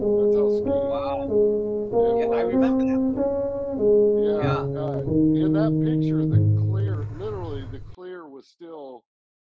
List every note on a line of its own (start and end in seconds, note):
0.00 0.63 G#3
0.65 1.28 C#4
1.28 1.91 G#3
1.92 2.52 A#3
2.52 3.15 C4
3.16 3.77 C#4
3.77 4.40 G#3
4.42 5.05 C#3
5.06 6.31 D#3
6.31 6.94 G#2